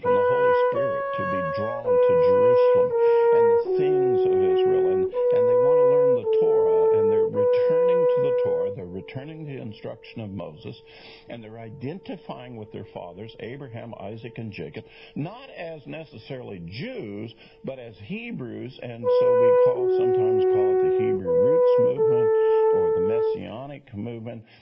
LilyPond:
\new Staff \with { instrumentName = "horn" } { \time 4/4 \tempo 4 = 82 b'4 cis''4. b'4. | ais'4 fis'2 b'4~ | b'8 a'4. b'2 | a'1~ |
a'1~ | a'1~ | a'2 b'4 fis'4~ | fis'4 b'4 a'2 | }